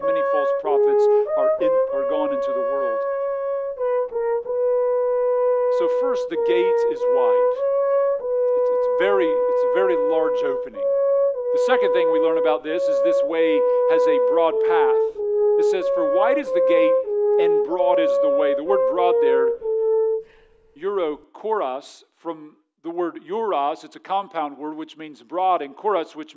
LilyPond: \new Staff \with { instrumentName = "horn" } { \time 4/4 \tempo 4 = 95 cis''4 gis'4 dis''8 c''8 cis''4~ | cis''2 b'8 ais'8 b'4~ | b'2 ais'4 b'4 | cis''4 b'2.~ |
b'4 cis''4 b'2 | cis''4 b'2 a'4 | gis'4 cis''4 c''4 gis'4 | cis''4. c''8 ais'4 a'4 | }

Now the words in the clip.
many false prophets are, in, are gone into the world. So, first, the gate is wide. It's, it's, very, it's a very large opening. The second thing we learn about this is this way has a broad path. It says, For wide is the gate and broad is the way. The word broad there, eurokoros, from the word euros, it's a compound word which means broad, and koros, which